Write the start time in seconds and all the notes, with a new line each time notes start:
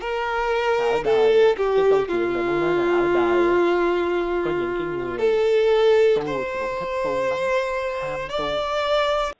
0.00 A#4
1.04 A4
1.57 G4
2.08 F4
5.18 A4
6.26 C5
8.29 D5